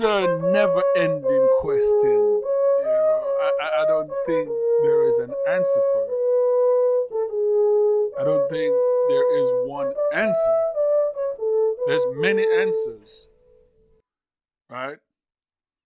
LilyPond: \new Staff \with { instrumentName = "horn" } { \time 4/4 \tempo 4 = 148 ais'8 c''8 cis''2 c''4 | gis'2 cis''4 dis''4 | cis''4 dis''4 cis''8 b'8 ais'4~ | ais'4 cis''2 b'4~ |
b'4. a'8 gis'2 | cis''4 b'2. | cis''8 d''8 e''4. d''4 cis''8 | a'4 b'4 a'2 | }